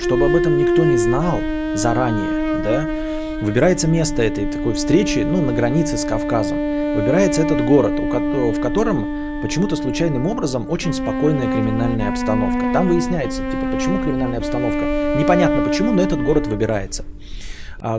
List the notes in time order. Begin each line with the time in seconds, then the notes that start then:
0.00 F4
1.19 D#4
3.59 D4
10.82 C4
11.98 B3
13.21 C4
14.39 D4